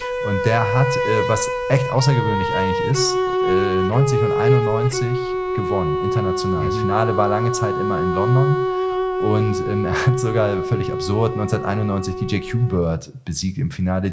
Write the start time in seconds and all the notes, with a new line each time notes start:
0.00 B4
1.98 A#4
2.93 F#4
3.93 G#4
4.92 F#4